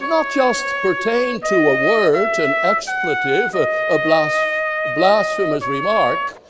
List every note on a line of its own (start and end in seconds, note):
0.00 1.39 C#5
1.41 2.12 D#5
2.13 2.84 E5
2.86 3.52 F#5
3.52 5.60 D#5
5.60 6.31 C#5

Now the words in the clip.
not just pertain to a word, an expletive, a, a blasphemous remark,